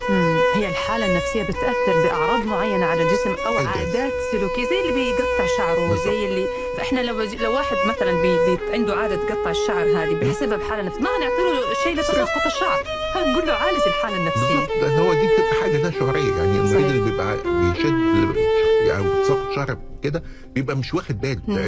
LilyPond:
\new Staff \with { instrumentName = "violin" } { \time 4/4 \tempo 4 = 98 b'4 cis''4. b'4 ais'8 | b'4. cis''8 b'2~ | b'1 | cis''4 b'4 gis'2~ |
gis'2 b'4 cis''8 d''8 | e''8 cis''8 dis''4 d''4 cis''4 | a'2 g'2~ | g'8 f'8 e'4 a'4 g'4 | }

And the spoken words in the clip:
مم. هي الحالة النفسية بتأثر بأعراض معينة على الجسم أو الجسم. عادات سلوكية زي اللي بيقطع شعره بالضبط. زي اللي فإحنا لو لو واحد مثلا بي... بي... عنده عادة تقطع الشعر هذه بسبب حالة نفسية ما هنعطي له شيء لتساقط الشعر. هنقول له عالج الحالة النفسية. بالظبط لأن هو دي بتبقى حاجة لا شعورية. يعني المريض صحيح. اللي بيبقى بيشد أو بتساقط شعر كده بيبقى مش واخد باله.